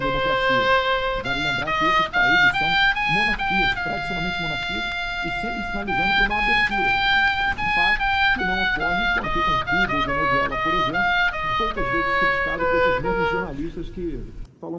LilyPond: \new Staff \with { instrumentName = "oboe" } { \time 4/4 \tempo 4 = 143 c''2. f''4 | dis''4 f''4 g''4 gis''4 | g''4 f''2.~ | f''2 g''4 gis''4 |
g''2 gis''4 g''4 | fis''4 f''4 dis''4 f''8 dis''8 | cis''4 dis''4 f''4 dis''4 | cis''2 b'4 ais'4 | }